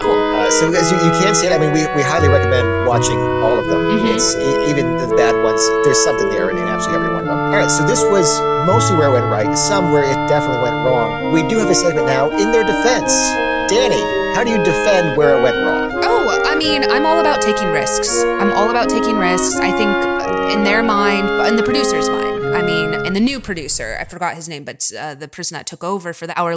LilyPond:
<<
  \new Staff \with { instrumentName = "oboe" } { \time 4/4 \tempo 4 = 83 b'4 e''4 cis''2 | b'2. cis''4~ | cis''4 d''4 f''4 e''4~ | e''4 f''2.~ |
f''4 g''4 gis''4 ais''4 | gis''4 fis''4 f''4 dis''4~ | dis''4 cis''4 dis''4 f''4 | dis''8 f''16 fis''16 f''4 dis''4 f''4 | }
  \new Staff \with { instrumentName = "clarinet" } { \time 4/4 gis'8 ais'8 b'2 ais'4 | fis'4 gis'8 a'8 b'4 a'4~ | a'1~ | a'2. ais'4~ |
ais'2 c''4 cis''4 | c''4 ais'4 gis'8 ais'8 c''4~ | c''4 ais'4 gis'8 fis'8 f'4 | ais'4 gis'2. | }
  \new Staff \with { instrumentName = "saxophone" } { \time 4/4 dis'4 gis'4 fis'4. e'8 | dis'4 e'2.~ | e'4 a4 d'2 | cis'4 d'2~ d'8 dis'8 |
f'8 d'8 dis'2.~ | dis'4 cis'8 dis'8 f'8 g'8 gis'4~ | gis'4 f'4 dis'4 cis'4~ | cis'2 c'4 gis4 | }
  \new Staff \with { instrumentName = "tuba" } { \time 4/4 gis4 e4 fis4 fis,4 | b,4 e8 fis8 gis8 e8 a4~ | a8 g8 f8 e8 d4 a4 | a,4 d2 ais8 c'8 |
d'8 ais8 dis'8 d'8 c'8 ais8 gis8 g8 | gis4 ais8 c'8 cis'4 gis4~ | gis4 ais4 c'4 cis'4 | fis4 gis2 cis4 | }
>>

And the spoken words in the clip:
Cool. Uh, so as you, you can see it, I mean, we we highly recommend watching all of them. Mm-hmm. It's e- even the bad ones. There's something there in, in absolutely every one of them. All right. So this was mostly where it went right. Some where it definitely went wrong. We do have a segment now in their defense. Dani, how do you defend where it went wrong? Oh, I mean, I'm all about taking risks. I'm all about taking risks. I think uh, in their mind, in the producer's mind, I mean, in the new producer, I forgot his name, but uh, the person that took over for the hour